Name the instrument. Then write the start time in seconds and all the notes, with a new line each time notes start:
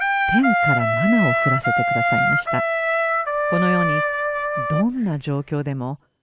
trumpet
0.00 G5
0.42 F5
0.80 E5
1.63 F5
2.45 E5
3.25 D5